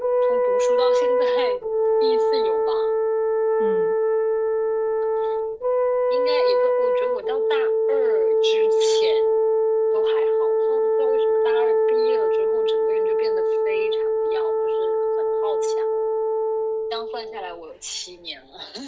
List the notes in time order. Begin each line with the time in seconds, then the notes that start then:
0.00 B4
1.61 A4
5.60 B4
7.22 A4